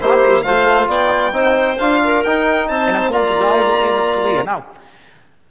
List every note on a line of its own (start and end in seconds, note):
0.00 0.44 A#3
0.00 0.45 E4
0.00 0.43 G4
0.00 0.42 C5
0.42 0.87 A3
0.42 1.32 F4
0.42 0.88 C5
0.42 0.86 F5
0.87 1.32 B3
0.87 1.33 D5
0.87 1.78 G5
1.32 1.76 C4
1.32 1.77 D#4
1.32 2.01 C5
1.78 2.25 D4
1.78 2.24 F4
1.78 2.22 F5
2.03 2.69 A#4
2.23 2.69 D#4
2.23 3.12 D#4
2.23 2.68 G5
2.68 3.13 C4
2.68 3.12 C5
2.68 3.12 A5
3.12 4.46 A#3
3.12 4.46 F4
3.12 4.46 D5
3.12 4.46 A#5